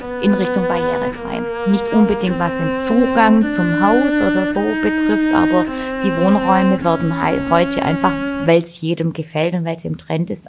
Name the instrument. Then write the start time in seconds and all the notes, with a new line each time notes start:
cello
0.00 B3
1.14 A#3
2.28 C4
3.41 D4
4.54 D#4
5.67 C4
6.80 C#4